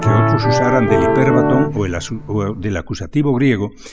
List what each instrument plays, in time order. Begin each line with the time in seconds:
0.00 tuba A2, trombone C#4, horn E4, trumpet A4
0.39 tuba B2, trombone D4, horn D4, trumpet G4
0.85 tuba C#3, trombone A3, horn E4
1.27 tuba D3, horn D4, trumpet F#4